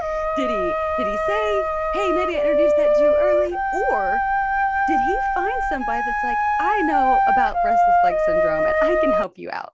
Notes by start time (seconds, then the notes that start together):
0.00 D#5
2.32 D5
3.50 G5
5.78 G#5
6.91 G5
7.53 F5
8.09 D#5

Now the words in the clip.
did he did he say, "Hey, maybe I introduced that too early," or did he find somebody that's like, "I know about restless leg syndrome and I can help you out"?